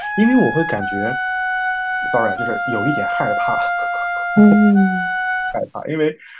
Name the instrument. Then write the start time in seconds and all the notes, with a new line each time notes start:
clarinet
0.00 G#5
0.79 F#5
2.36 F5
4.73 F#5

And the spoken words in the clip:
因为我会感觉。Sorry，就是有一点害怕，嗯，害怕，因为